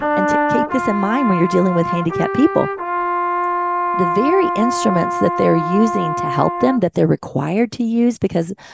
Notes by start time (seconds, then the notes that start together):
0.00 D4
0.68 F4
2.09 G4
2.78 F4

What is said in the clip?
And to keep this in mind when you're dealing with handicapped people. The very instruments that they're using to help them, that they're required to use because